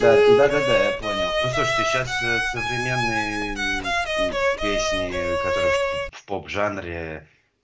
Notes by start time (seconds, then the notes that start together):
0.00 G#4
0.49 C#5
1.02 D#5
1.53 E5
2.06 F#5
2.55 G#5
3.55 F#5
3.84 F5
4.05 D#5
4.31 C#5
4.57 D#5
5.11 C#5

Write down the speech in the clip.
Да, да, да, да, я понял. Ну, слушайте, сейчас э, современные песни, которые в, в поп-жанре